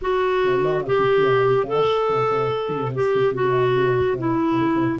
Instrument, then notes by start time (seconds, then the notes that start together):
clarinet
0.01 F#4
0.86 G4
1.67 A4
2.94 G4
3.34 F#4
4.17 E4